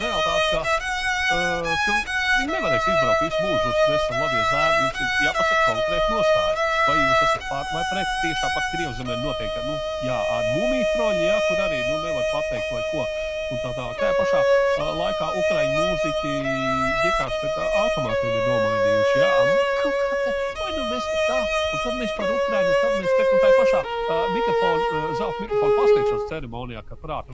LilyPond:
\new Staff \with { instrumentName = "violin" } { \time 4/4 \tempo 4 = 73 dis''8. e''16 fis''4 gis''8 fis''8 e''4 | dis''4 e''4 fis''8 e''8 dis''4 | e''4 fis''2 dis''4~ | dis''1~ |
dis''4 cis''4 dis''2 | e''4 dis''4 cis''2~ | cis''4 dis''2 cis''4 | c''4 ais'2 gis'4 | }